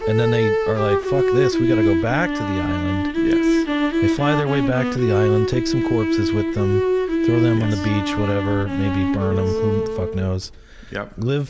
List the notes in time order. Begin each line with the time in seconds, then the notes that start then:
0.00 A4
0.76 G4
1.03 F#4
1.52 E4
2.08 D4
3.14 E4
3.66 D4
3.91 E4
4.19 D4
4.44 C#4
4.72 B3
4.98 F#4
5.52 E4
6.55 F#4
7.08 E4
7.61 D4
8.66 C#4
9.18 A3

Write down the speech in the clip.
And then they are like, fuck this. We got to go back to the island. Yes. They fly their way back to the island, take some corpses with them, throw them on the beach, whatever, maybe burn them. Who the fuck knows? Yep. Live